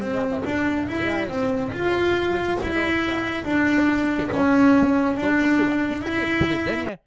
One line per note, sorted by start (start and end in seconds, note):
0.00 0.43 C4
0.45 0.87 D4
0.87 1.28 E4
1.28 1.71 C4
1.72 2.58 F4
2.62 3.44 E4
3.44 4.30 D4
4.31 5.16 C#4
5.16 6.01 D4
6.01 6.87 E4